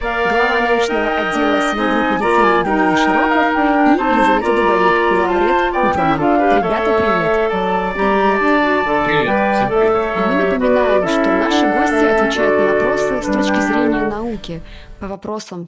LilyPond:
<<
  \new Staff \with { instrumentName = "flute" } { \time 4/4 \tempo 4 = 136 f''2 g''2 | gis''4 ais''8 gis''8 g''4. f''8 | g''4 a''4 ais''2 | a''4 g''4 f''4 e''4~ |
e''4 a''4 ais''4 a''4~ | a''4 g''4 e''2 | d''4 e''4 fis''4 e''4 | d''2 b'4 a'4 | }
  \new Staff \with { instrumentName = "oboe" } { \time 4/4 d''2 dis''2~ | dis''4 d''4 ais'2~ | ais'4 c''4 d''2 | c''4 d''8 e''8 a'8 b'8 cis''4~ |
cis''4 d''2.~ | d''2~ d''8 cis''4. | b'4 a'2.~ | a'2~ a'8 g'4 fis'8 | }
  \new Staff \with { instrumentName = "clarinet" } { \time 4/4 ais'1 | dis'4 f'4 dis'2~ | dis'8 d'8 dis'4 f'2~ | f'4. e'8 f'8 g'8 a'4~ |
a'2 g'4. fis'8 | a'4 b'4 a'4. g'8 | fis'4 e'4. d'4 cis'8 | fis'2 d'2 | }
  \new Staff \with { instrumentName = "bassoon" } { \time 4/4 ais2 dis'4 d'4 | c'4 ais4 dis'2 | d'4 c'4 ais2 | f'4 b8 cis'8 d'4 a4~ |
a4 fis4 g4 d'4 | d4 g4 a4 fis4 | b4 cis'4 d'4 a4 | d2 g4 d4 | }
>>